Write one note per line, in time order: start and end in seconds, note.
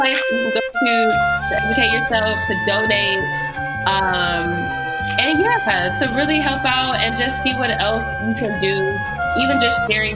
0.00 0.71 C5
0.73 1.40 F5
1.40 2.10 G5
2.11 3.52 A5
3.54 8.46 G5
8.46 9.17 G#5
9.17 9.87 F5